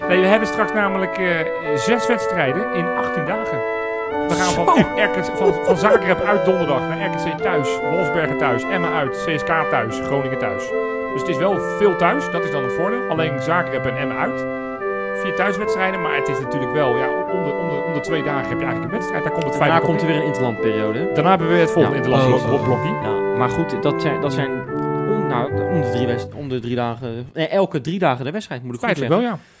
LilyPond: <<
  \new Staff \with { instrumentName = "trumpet" } { \time 4/4 \tempo 4 = 73 d''4 e''2 d''4 | e''4 fis''2 g''4~ | g''4 f''4 e''4 d''4 | e''2 d''2 |
e''2 d''4 c''4 | d''4 e''2 d''8 e''8~ | e''2 d''4. c''8 | b'4 c''8 b'8 a'4 g'4 | }
  \new Staff \with { instrumentName = "horn" } { \time 4/4 a'4. b'8 cis''4 b'4 | a'2 b'2~ | b'4 a'4 g'8 a'8 b'4 | c''2. b'4 |
c''2 b'4 a'8 g'8 | fis'4 b'4 e'4 a'4 | b'4 e'4 a'8 g'8 fis'4 | g'2 fis'4 d'4 | }
  \new Staff \with { instrumentName = "trombone" } { \time 4/4 fis'4 e'4 a'4 fis'4 | e'4 d'2 e'4~ | e'8 d'8 c'8 d'8 e'8 f'8 g'4~ | g'4 c'4 a'4 g'4~ |
g'2. e'4 | d'2 cis'4 d'4~ | d'4 c'8 b8 a4 d'4~ | d'4 e'4 a4 b4 | }
  \new Staff \with { instrumentName = "tuba" } { \time 4/4 d'4 cis'4 a4 b4 | cis'4 d'8 cis'8 b8 a8 g8 fis8 | e4 a8 b8 c'4 g4 | c'8 b8 a8 g8 f4 g4 |
c4 c'4 g4 a4 | b8 a8 g8 fis8 g8 e8 fis4 | g4 a8 g8 fis8 e8 d4 | g4 e8 c8 d4 g,4 | }
>>